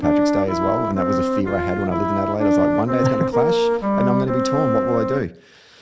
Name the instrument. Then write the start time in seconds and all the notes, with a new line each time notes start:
bassoon
0.00 D4
0.47 E4
0.94 C4
1.45 F4
1.90 E4
2.38 D4
2.86 C4
3.31 A#3
3.81 G3
4.26 C4